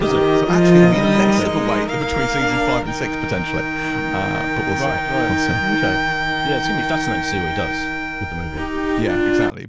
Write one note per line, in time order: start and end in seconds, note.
0.00 0.46 D#3
0.00 0.46 G4
0.00 9.50 A#4
0.00 1.88 D#5
0.46 0.93 F3
0.46 0.92 F4
0.92 1.41 G3
0.92 2.35 D#4
1.43 1.87 G#3
1.87 2.82 A#3
1.87 2.83 F5
2.38 2.86 D4
2.83 8.55 D#3
2.83 8.58 D#4
2.83 9.50 G5
8.57 9.04 D#4
8.57 9.04 G4
9.04 9.50 D4
9.04 9.50 F4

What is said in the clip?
Does it? So actually, it will be Ah, less okay. of a wait than between seasons five and six, potentially. Uh, but we'll see. Right, right. We'll see. Okay. Yeah, it's gonna be fascinating to see what he does with the movie. Yeah, exactly.